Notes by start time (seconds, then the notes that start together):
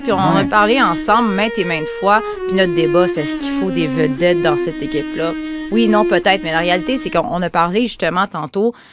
0.00 C#4
0.55 D#4
1.07 A#4
2.10 G#4
2.36 F#4
2.64 F4
3.15 D#4
3.39 C#4
3.65 C4
4.17 F4
4.69 D#4
5.71 F4
6.24 D#4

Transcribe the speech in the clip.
Puis on en a parlé ensemble maintes et maintes fois. Puis notre débat, c'est est-ce qu'il faut des vedettes dans cette équipe-là? Oui, non, peut-être. Mais la réalité, c'est qu'on on a parlé justement tantôt,